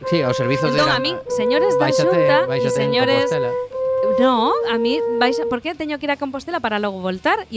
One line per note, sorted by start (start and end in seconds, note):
0.02 1.25 C5
1.26 1.86 B4
1.86 2.45 C5
2.45 3.69 B4
3.70 4.32 C5
4.34 5.58 A#4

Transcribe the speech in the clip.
Sí, o servizo entón, de Entón, a min, señores da Xunta e señores No, a mí vais a, porque teño que ir a Compostela para logo voltar e